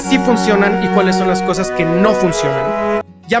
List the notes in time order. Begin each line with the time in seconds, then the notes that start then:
0.00 F#3 C#4 A#4 F#5
0.78 F#4
1.52 B3 B4 D#5
2.28 A#3 G#4 E5
2.65 G#3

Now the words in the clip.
sí funcionan y cuáles son las cosas que no funcionan. Ya